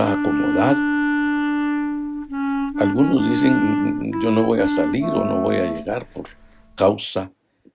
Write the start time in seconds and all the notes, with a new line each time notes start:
0.00 D4
2.27 C#4
2.71 D4
2.94 C#4
3.14 D4
4.08 E4
4.52 D4
4.96 A3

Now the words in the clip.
ha acomodado. Algunos dicen, yo no voy a salir o no voy a llegar por causa